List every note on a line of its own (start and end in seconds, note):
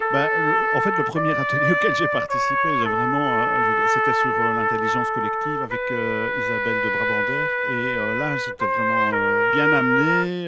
0.00 1.14 A4
1.15 2.29 D5
2.29 2.84 C#5
2.84 5.70 A4
5.70 8.56 B4
8.59 9.12 C5
9.12 10.26 A#4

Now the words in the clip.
Ben, En fait, le premier atelier auquel j'ai participé, j'ai vraiment, euh, c'était sur euh, l'intelligence collective avec euh, Isabelle de Brabander, et là, c'était vraiment bien amené.